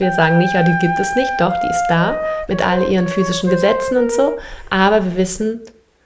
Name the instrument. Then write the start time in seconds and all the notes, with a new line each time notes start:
flute
0.00 G5
1.45 F5
1.95 D#5
2.50 C#5
2.68 C5
2.94 C#5
3.45 C5
3.94 A#4